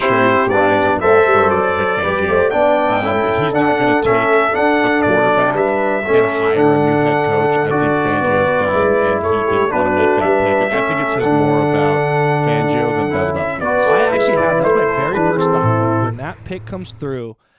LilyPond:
<<
  \new Staff \with { instrumentName = "trumpet" } { \time 4/4 \tempo 4 = 119 c''4 d''4 e''4 d''4~ | d''4 g''2 fis''4 | e''4 fis''4 d''4 e''4~ | e''4 fis''2~ fis''16 d''8.~ |
d''2~ d''16 cis''4 b'8.~ | b'16 e''2 fis''4.~ fis''16~ | fis''2~ fis''8 e''8 d''4 | e''8 d''8 c''4 b'8 a'4. | }
  \new Staff \with { instrumentName = "horn" } { \time 4/4 g'2 c''2 | b'8 c''8 d''4 a'2~ | a'2. b'4 | a'1~ |
a'16 b'2 a'8 g'8 fis'8.~ | fis'16 b'4 a'2~ a'8.~ | a'2. b'4~ | b'4. a'8 gis'4 e'4 | }
  \new Staff \with { instrumentName = "trombone" } { \time 4/4 e'4 d'4 a'2 | g'4 d'4 e'4 d'4 | cis'4 d'2. | cis'4 d'2~ d'16 fis'8.~ |
fis'4~ fis'16 e'2 d'8.~ | d'4~ d'16 cis'4 d'4.~ d'16~ | d'2 e'4 fis'4 | e'2 d'8 c'4. | }
  \new Staff \with { instrumentName = "tuba" } { \time 4/4 c'4 b4 a8 g8 fis4 | g8 a8 b4 cis'4 d'4 | a4 d'4 fis4 g4 | a4 d2~ d16 d'8.~ |
d'16 b4 gis4 a4 b8 a16~ | a16 g4 a4 d4.~ d16~ | d4 d'4 cis'4 b8 a8 | gis8 e8 a4 e4 a,4 | }
>>